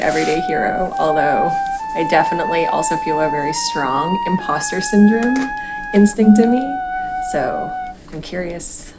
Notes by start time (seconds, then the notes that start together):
0.00 F#5
0.90 G5
1.78 A5
3.53 A#5
4.38 G#5
6.20 F#5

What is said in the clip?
everyday hero, although I definitely also feel a very strong imposter syndrome instinct in me. So I'm curious